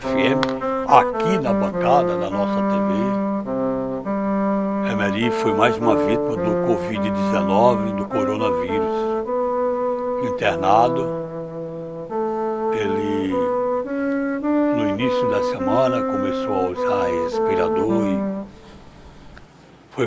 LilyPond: \new Staff \with { instrumentName = "bassoon" } { \time 4/4 \tempo 4 = 104 c4 c'8 b8 a8 g8 f4 | g2 c4 g4~ | g4 a4 d4 f4 | g2 c'8 b8 a4 |
b2 e2~ | e4 a2 b4 | cis'4 d'4 b4 c'4~ | c'4 b4 a4 g4 | }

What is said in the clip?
FM, aqui na bancada da nossa TV. Emery foi mais uma vítima do Covid-19, do coronavírus. Internado, ele no início da semana começou a usar respirador e foi